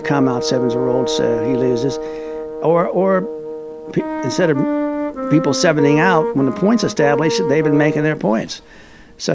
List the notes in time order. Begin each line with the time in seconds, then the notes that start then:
0.00 D#3
3.97 D#4
4.52 D4
5.14 C4
5.76 A#3
6.34 G#3
6.96 A#3
7.58 D#3